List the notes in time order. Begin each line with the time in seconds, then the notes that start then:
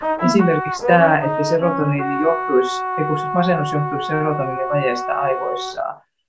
0.01 D#4
0.19 E4
0.39 F#4
0.81 B3
0.97 C#4
1.20 D#4
1.59 C#4
1.97 F#4